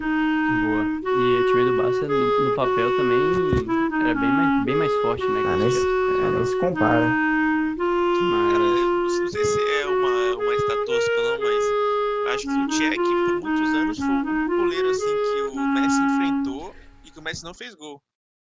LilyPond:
\new Staff \with { instrumentName = "clarinet" } { \time 4/4 \tempo 4 = 116 dis'2 fis'2 | gis'4 fis'2 e'8 dis'8 | cis'4 gis'4 fis'2~ | fis'4 dis'2 f'4~ |
f'2 gis'4 fis'4 | gis'4 ais'4 gis'2 | cis'8 dis'8 f'4 dis'4 cis'8 dis'8 | f'8 fis'8 gis'4 cis'2 | }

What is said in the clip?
Boa. E o time do Barça, no, no papel, também era bem mais, bem mais forte, né? Ah, nem, se, é, nem se compara. Mas... Cara, eu não sei se é uma, é uma estatística ou não, mas acho que o Cech, por muitos anos, foi o único goleiro assim que o Messi enfrentou e que o Messi não fez gol.